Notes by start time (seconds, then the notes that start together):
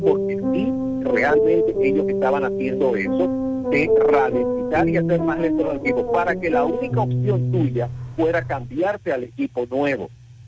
0.00 G3
0.42 C4
1.05 B3
1.28 A3
1.74 G3
3.04 C4
3.63 B3
3.86 A3
4.30 B3
4.74 E3
5.18 E4
5.37 D#4
5.58 C#4
5.85 B3
6.06 A#3
6.26 F#3
6.51 B3
6.90 B2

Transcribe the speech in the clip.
porque sí, realmente ellos estaban haciendo eso, de ralentizar y hacer más lento los equipos, para que la única opción tuya fuera cambiarse al equipo nuevo.